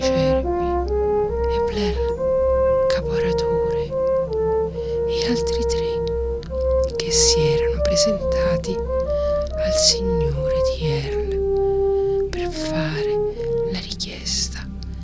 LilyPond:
\new Staff \with { instrumentName = "horn" } { \time 4/4 \tempo 4 = 139 c'4 f'4 gis'4 ais'4 | gis'8 ais'8 c''2 ais'4~ | ais'4 c''4 a'4 ais'4~ | ais'2. c''4 |
ais'2 d''4 c''4 | ais'8 c''8 d''4 dis''4 ais'4 | c''4 ais'8 gis'8 g'2~ | g'8 f'8 dis'4 gis'4 ais'4 | }